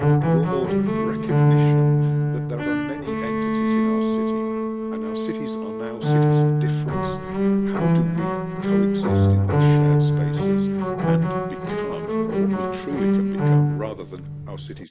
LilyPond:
\new Staff \with { instrumentName = "double bass" } { \time 4/4 \tempo 4 = 139 d8 e8 fis8 g8 a4 d4~ | d2 d'4 a4~ | a1~ | a2 d2 |
fis4 g4 e4 fis4 | g4 g,4 d2 | g4 fis8 e8 fis4 gis4 | a8 g8 fis4 g4 d4 | }